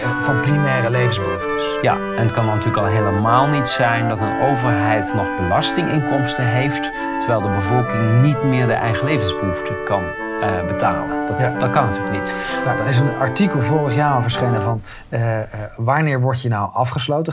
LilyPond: <<
  \new Staff \with { instrumentName = "flute" } { \time 4/4 \tempo 4 = 130 b'2 d''2~ | d''4 e''4 c''4 d''4 | e''8 f''8 g''4 fis''4 g''4~ | g''4 fis''4. g''8 a''4 |
g''8 fis''8 e''2 d''4~ | d''2 cis''4 d''4 | fis''4 b'2 c''4 | b'8 a'2~ a'8 g'4 | }
  \new Staff \with { instrumentName = "oboe" } { \time 4/4 fis'4 g'4 a'8 c''8 d''8 c''8 | b'2 a'4 g'4~ | g'4 a'2 b'4 | a'1 |
d''2 cis''4 a'4~ | a'1~ | a'4 g'2.~ | g'2 fis'4 d'4 | }
  \new Staff \with { instrumentName = "clarinet" } { \time 4/4 d'4. e'8 fis'8 g'8 a'4 | g'4 e'2 d'4 | c'8 d'8 e'4 d'2 | e'4 d'2 e'4 |
d'4 b'4 a'8 g'8 fis'4~ | fis'2 e'4 d'4~ | d'2. c'8 d'8 | e'4 d'4. c'8 b4 | }
  \new Staff \with { instrumentName = "bassoon" } { \time 4/4 b8 a8 g4 fis8 e8 d4 | g4 gis4 a4 b4 | c'4 cis'4 d'4 b4 | cis'4 d'2 cis'4 |
b8 a8 g4 a4 d4~ | d2 a4 fis4 | d4 g4 fis4 e4 | d8 c8 d2 g,4 | }
>>